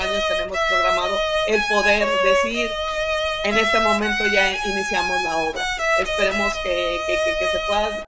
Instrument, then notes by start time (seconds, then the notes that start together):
violin
0.00 D#5
0.53 E5
1.01 D#5
1.52 G#5
2.00 C#5
2.54 D#5
3.50 E5
4.02 F#5
4.52 G#5
5.56 F#5
5.78 E5
6.05 D#5
6.31 E5
6.53 D#5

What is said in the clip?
años, tenemos programado el poder decir, en este momento ya iniciamos la obra. Esperemos que, que, que, se pueda,